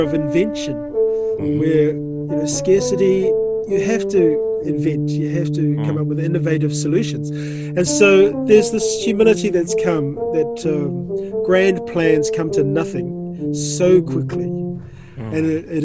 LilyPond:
\new Staff \with { instrumentName = "tuba" } { \time 4/4 \tempo 4 = 130 d'2 a4 d4~ | d4 d'8 cis'8 b4 a4 | g4 a4 d2~ | d1~ |
d4 d'4 c'8 ais8 a8 g8 | f4 a4 ais4 f4 | g8 a8 ais4 a4 g4 | f4 d4 e8 c8 f4 | }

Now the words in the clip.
of invention mm-hmm. where you know scarcity you have to invent you have to mm. come up with innovative solutions and so there's this humility that's come that um, grand plans come to nothing so quickly mm. and it, it